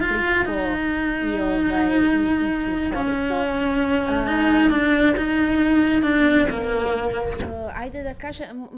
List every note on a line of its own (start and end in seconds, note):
0.00 0.45 F4
0.45 2.91 D#4
2.94 4.27 C#4
4.27 4.70 D#4
4.70 5.15 D4
5.16 6.02 D#4
6.02 6.47 D4
6.50 7.39 A#3